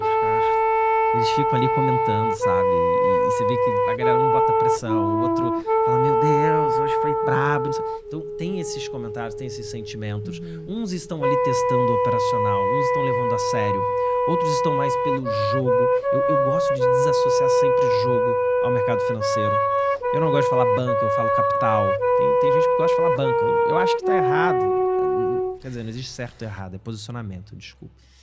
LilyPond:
\new Staff \with { instrumentName = "saxophone" } { \time 4/4 \tempo 4 = 75 a'2. b'4~ | b'4 a'4 e'4 a'4~ | a'2 gis'2~ | gis'2 b'2~ |
b'2. cis''8 b'8 | cis''4 b'2. | cis''4 b'4 cis''4. b'8~ | b'4 ais'4 fis'2 | }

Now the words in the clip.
Os caras. Eles ficam ali comentando, sabe? E, e você vê que a galera, um bota pressão, o outro fala: Meu Deus, hoje foi brabo. Então, tem esses comentários, tem esses sentimentos. Uns estão ali testando o operacional, uns estão levando a sério, outros estão mais pelo jogo. Eu, eu gosto de desassociar sempre jogo ao mercado financeiro. Eu não gosto de falar banca, eu falo capital. Tem, tem gente que gosta de falar banca. Eu, eu acho que está errado. Quer dizer, não existe certo ou errado, é posicionamento, desculpa.